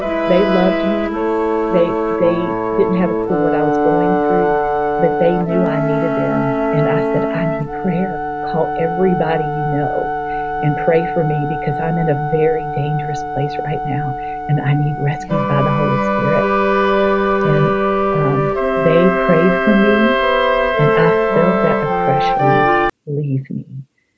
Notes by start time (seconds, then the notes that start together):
0.00 G#3 E4 B4 E5
1.09 A3 A4 C#5
2.18 A2
3.25 D3 D4 F#5
5.45 A3 C#4 E5
7.63 D3 D4 F#5
15.28 G3 B4 D5
16.38 G4
18.54 C4 C5 E5
20.19 B3
20.73 A3 A4
21.28 G3
21.83 F3 G5
22.37 D3 G4 D5
22.64 F4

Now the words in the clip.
they loved me. They they didn't have a clue what I was going through, but they knew I needed them. And I said, I need prayer. Call everybody you know and pray for me because I'm in a very dangerous place right now and I need rescued yeah. by the Holy Spirit. And yeah. um, they prayed for me, and I felt that oppression leave me.